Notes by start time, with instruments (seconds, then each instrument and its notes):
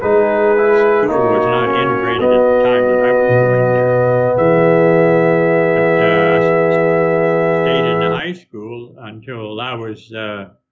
0.00 tuba G#3, trombone D#4, horn G#4, trumpet B4
0.57 trombone E4
1.07 tuba A#3, trombone D#4, horn F#4, trumpet C#5
1.63 trombone C#4
2.19 tuba B3, trombone B3, trumpet D#5
3.28 tuba B2
4.36 tuba E3, horn G#4, trumpet E5